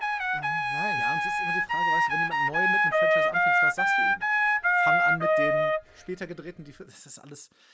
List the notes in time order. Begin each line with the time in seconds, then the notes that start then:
0.00 G#5
0.19 F#5
0.42 G#5
1.68 A#5
2.09 G#5
2.30 A#5
2.53 G#5
2.91 D#5
3.33 F5
3.77 G5
4.20 G#5
4.62 F5
5.20 D#5